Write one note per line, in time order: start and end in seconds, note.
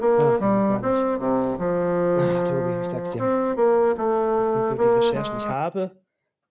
0.00 0.39 A#3
0.39 0.79 G3
0.82 1.18 C4
1.18 1.58 C3
1.58 3.16 F3
3.18 3.56 C4
3.56 3.95 A#3
3.97 4.76 A3
4.77 5.13 A#3
5.13 5.53 G#3